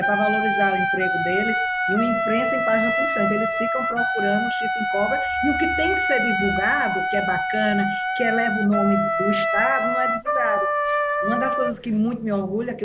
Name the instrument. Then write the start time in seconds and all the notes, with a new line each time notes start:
trumpet
0.00 G5
0.99 F#5
1.97 E5
3.95 F#5
8.72 E5
10.25 D5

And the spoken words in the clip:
é para valorizar o emprego deles, em uma imprensa em página policial. Então, eles ficam procurando o chifre em cobra, e o que tem que ser divulgado, que é bacana, que eleva o nome do Estado, não é divulgado. Uma das coisas que muito me orgulha, que